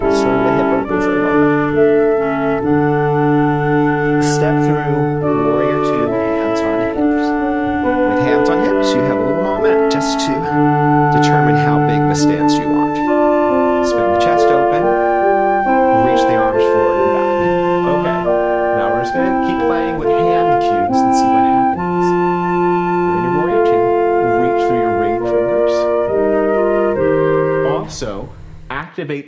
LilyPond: <<
  \new Staff \with { instrumentName = "flute" } { \time 4/4 \tempo 4 = 69 a'4 d''4 e''4 fis''4~ | fis''2 d''4 e''4 | fis''2 e''2 | fis''2 a''2 |
f''4 g''2 a''4~ | a''4 g''2 f''4 | g''4 a''2 f''4~ | f''4 d''4 dis''4 c''4 | }
  \new Staff \with { instrumentName = "horn" } { \time 4/4 e'4 a'2.~ | a'1~ | a'4 b'2 a'4~ | a'2. d''4~ |
d''2 c''2~ | c''8 d''16 e''16 d''4 c''2~ | c''1~ | c''4 ais'2. | }
  \new Staff \with { instrumentName = "clarinet" } { \time 4/4 cis'4 d'4. cis'8 d'4~ | d'2 fis'4 e'4 | d'2. cis'4 | d'2. f'4~ |
f'2 e'4 f'4~ | f'2 e'4 f'4 | e'4 f'2.~ | f'2 dis'8 f'8 g'4 | }
  \new Staff \with { instrumentName = "tuba" } { \time 4/4 g4 fis8 d8 a4 d4~ | d2 d'4 cis'4 | d'8 cis'8 b8 a8 g4 a4 | d2 d'4. c'8 |
ais8 a8 ais8 g8 c'8 ais8 a8 g8 | f4 ais4 c'8 ais8 a4 | c'4 f2 a4~ | a4 ais4 g4 dis4 | }
>>